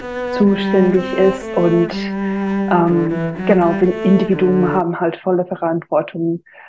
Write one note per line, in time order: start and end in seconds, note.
0.00 0.46 B3
0.46 0.94 G3
0.95 1.40 C4
1.40 1.88 A3
1.92 2.88 G3
2.89 3.10 D3
3.10 3.34 E3
3.38 3.62 F#3
3.62 3.84 G3
3.84 4.32 A3
4.33 4.81 D3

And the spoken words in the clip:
zuständig ist und ähm, genau, Individuen haben halt volle Verantwortung,